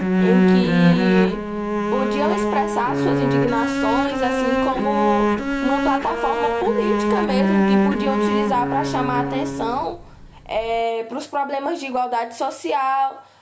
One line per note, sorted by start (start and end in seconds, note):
0.00 0.63 F#3
0.67 0.96 F3
0.96 1.28 F#3
1.28 2.86 G#3
2.86 3.48 C#3
3.48 4.10 C#4
4.10 4.73 C4
4.78 5.38 G#3
5.38 6.01 C#4
6.03 6.65 A#3
6.65 7.28 G#3
7.28 7.91 G3
7.93 8.52 G#3
8.52 9.78 C#3